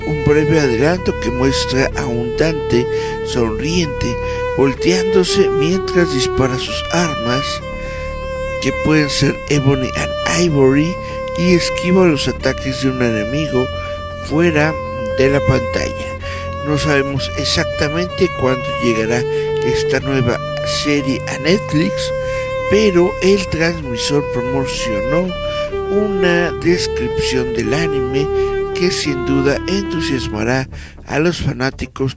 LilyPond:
\new Staff \with { instrumentName = "violin" } { \time 4/4 \tempo 4 = 63 a'4 b'4 a'2 | b'4 a'8 g'8 fis'4 d''4 | c''2 d''4 c''4~ | c''4 d''2 c''4~ |
c''4 cis''4 d''4 cis''4 | a'4 d''4 c''2~ | c''4 b'4 c''8 d''8 g'4 | a'4 g'4. f'8 e'4 | }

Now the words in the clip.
un breve adelanto que muestra a un Dante sonriente volteándose mientras dispara sus armas, que pueden ser Ebony and Ivory, y esquiva los ataques de un enemigo fuera de la pantalla. No sabemos exactamente cuándo llegará esta nueva serie a Netflix, pero el transmisor promocionó una descripción del anime que sin duda entusiasmará a los fanáticos